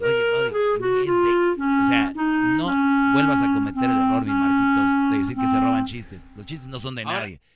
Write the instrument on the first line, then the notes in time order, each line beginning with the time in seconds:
clarinet
0.00 A#4
0.51 G#4
0.79 F#4
1.04 F4
1.56 C#4
2.15 D#4
2.63 C#4
3.73 C4
4.24 C#4
5.34 C4